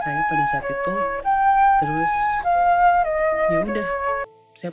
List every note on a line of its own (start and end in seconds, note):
0.00 0.61 G#5
0.61 1.22 C#5
1.23 1.81 G5
1.81 2.42 G#5
2.43 3.03 F5
3.03 3.64 D#5
3.66 4.24 C#5